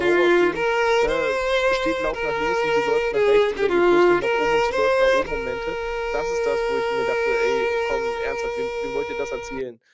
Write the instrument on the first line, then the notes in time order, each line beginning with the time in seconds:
violin
0.00 F4
0.55 A#4
1.07 C5
2.13 A#4
3.13 G#4
3.56 G4
3.68 F4
4.21 A#4
4.71 C5
5.25 A#4